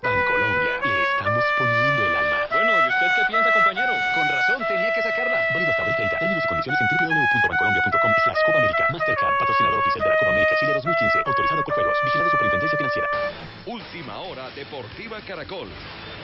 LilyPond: \new Staff \with { instrumentName = "trumpet" } { \time 4/4 \tempo 4 = 144 b'2 cis''4 d''4~ | d''2 e''4 fis''4 | e''4 fis''2 e''4~ | e''1 |
fis''4 gis''4 fis''4 e''4 | dis''4 e''8 dis''8 cis''2 | dis''2 e''4 cis''4 | d''1 | }